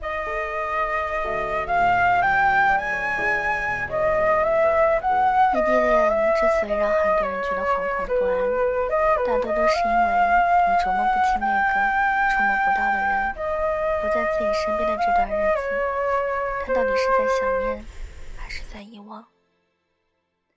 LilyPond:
\new Staff \with { instrumentName = "flute" } { \time 4/4 \tempo 4 = 108 dis''2. f''4 | g''4 gis''2 dis''4 | e''4 fis''4 dis''4 e''4 | dis''4 cis''4. b'4. |
dis''8 b'8 dis''8 f''2 fis''8~ | fis''8 g''2.~ g''8 | dis''2. f''8 dis''8 | cis''2 c''2 | }